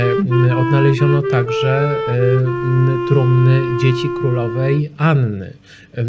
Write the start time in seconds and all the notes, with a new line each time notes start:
0.00 G4
0.28 F4
0.48 E4
0.96 F4
1.20 G4
1.45 A4
2.17 G4
2.43 F4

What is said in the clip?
Odnaleziono także trumny dzieci królowej Anny,